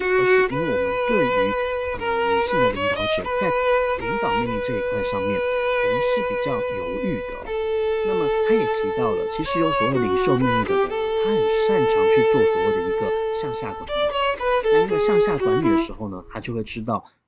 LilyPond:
\new Staff \with { instrumentName = "violin" } { \time 4/4 \tempo 4 = 121 fis'4 b'2. | ais'4 b'8 cis''8 dis''8 b'4. | ais'4 b'2.~ | b'2. a'4~ |
a'2. cis''4 | fis'4 b'8 g'8 a'2~ | a'1 | d''8 cis''8 b'8 a'8 gis'4 fis'8 e'8 | }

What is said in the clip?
而是因为我们对于呃女性的领导者在领导魅力这一块上面，我们是比较犹豫的哦。那么他也提到了，其实有所谓领袖魅力的人呢，他很擅长去做所谓的一个向下管理。那因为向下管理的时候呢，他就会知道。